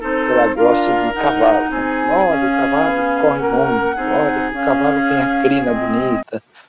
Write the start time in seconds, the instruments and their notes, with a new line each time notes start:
0.00 bassoon C4, clarinet D#4, oboe A4, flute C5
0.55 bassoon D4, clarinet F4, oboe A#4, flute F5
1.12 clarinet D#4, bassoon D#4, flute F#5
1.70 bassoon C4, oboe G#4, flute G#5
2.28 bassoon C#4, clarinet C#4, flute F5
2.83 bassoon B3
3.37 bassoon A#3, oboe A#4, flute F#5
3.95 bassoon C4, clarinet D#4, oboe G#4
4.52 bassoon C#4, clarinet C#4, flute F5
5.66 bassoon G#3, clarinet C4, flute D#5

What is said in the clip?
sei lá, goste de cavalo, né? Olha, o cavalo corre muito, olha, o cavalo tem a crina bonita,